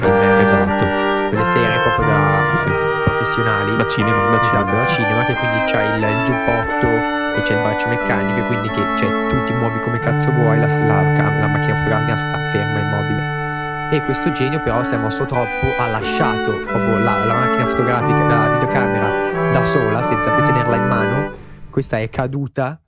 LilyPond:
<<
  \new Staff \with { instrumentName = "oboe" } { \time 4/4 \tempo 4 = 90 g'4 ais'4 c''4 d''4 | dis''2 d''4 g''4~ | g''4 a''8 g''8 fis''2 | e''2. fis''4~ |
fis''1~ | fis''2. g''4 | fis''4 e''2 d''4 | b'4 cis''4 d''4 b'4 | }
  \new Staff \with { instrumentName = "trumpet" } { \time 4/4 d'4 g'4 a'4 ais'4~ | ais'2. d''4 | c''8 ais'8 a'2 b'4~ | b'4 a'2.~ |
a'1~ | a'2. b'4 | fis'4 b'4 a'8 g'8 fis'4 | g'2 a'4. g'8 | }
  \new Staff \with { instrumentName = "trombone" } { \time 4/4 ais4 d'4 f'2 | g'2 f'4. d'8 | dis'4 e'4 d'2~ | d'4 cis'2 d'4~ |
d'1~ | d'1~ | d'2 cis'4 d'4~ | d'4 e'4 d'2 | }
  \new Staff \with { instrumentName = "double bass" } { \time 4/4 g2 f8 dis8 d4 | dis2 ais4 b4 | c'4 cis'4 d'4 b4 | g4 a2 d4~ |
d1~ | d4 d'4 cis'4 b4 | a4 g4 a4 d4 | g8 fis8 e4 fis8 d8 g4 | }
>>